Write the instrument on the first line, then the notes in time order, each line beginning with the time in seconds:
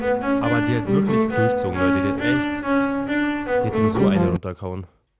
double bass
0.00 B3
0.21 C#4
0.43 D4
0.85 G3
1.08 A3
1.30 B3
1.74 C#4
2.19 D4
2.63 C#4
3.08 D4
3.46 B3
3.73 A3
3.97 G3
4.14 F3